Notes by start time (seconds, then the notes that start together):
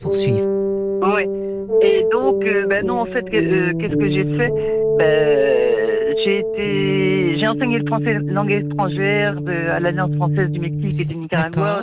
0.03 G3
1.68 A3
2.20 G3
2.80 F#3
3.31 E3
3.88 D3
4.45 A3
6.64 D3